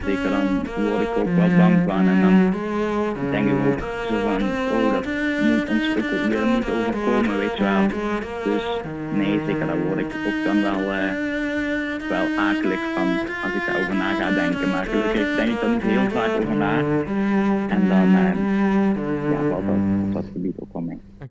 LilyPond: \new Staff \with { instrumentName = "cello" } { \time 4/4 \tempo 4 = 95 cis'4 ais4 f4 fis4 | gis4 cis4 ais4 c'4 | d'4 dis'8 d'8 c'8 ais8 gis8 ais8 | g8 gis8 ais4 dis2 |
dis'4 d'2 dis'4 | e'4 f'4 e'8 d'8 cis'8 a8 | d'8 ais8 g8 a8 d4 g4 | fis4 g4 d4 g,4 | }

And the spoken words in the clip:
zeker, dan word ik er ook wel bang van. En dan denk ik ook zo van, oh, dat moet ons ook weer niet overkomen, weet je wel. Dus nee, zeker, daar word ik ook dan wel, eh, wel akelig van als ik daarover na ga denken. Maar gelukkig denk ik er niet heel vaak over na. En dan ehm, ja, valt dat op dat gebied ook wel mee. En